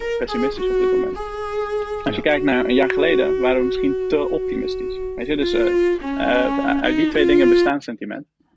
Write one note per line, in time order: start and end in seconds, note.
0.00 0.27 A#4
0.27 0.56 G#4
0.57 1.14 F#4
1.15 2.27 G#4
2.27 5.41 F#4
5.41 5.98 F4
6.01 6.83 C#4
6.83 7.12 D#4
7.15 7.70 F4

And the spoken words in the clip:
pessimistisch op dit moment. Als je kijkt naar een jaar geleden, waren we misschien te optimistisch. Weet je, dus uh, uit die twee dingen bestaan sentiment.